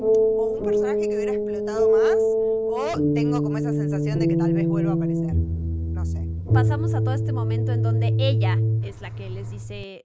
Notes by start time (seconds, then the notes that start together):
0.00 A3
0.60 G#3
1.74 A3
2.95 D3
4.13 E3
5.29 E2
6.49 A2